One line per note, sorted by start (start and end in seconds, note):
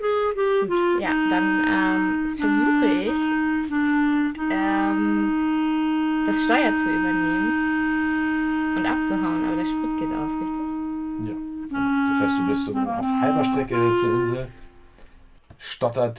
0.00 0.33 G#4
0.35 0.67 G4
0.67 1.00 F4
1.02 2.36 D#4
2.37 3.03 D4
3.03 3.67 D#4
3.67 4.34 D4
4.34 11.67 D#4
11.70 12.70 C#4
12.70 12.85 C4
12.85 13.00 A#3
13.00 13.66 C4
13.69 14.36 F4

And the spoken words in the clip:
Gut, ja, dann ähm, versuche ich, ähm, das Steuer zu übernehmen und abzuhauen, aber der Sprit geht aus, richtig? Ja, genau. Das heißt, du bist so auf halber Strecke zur Insel, stottert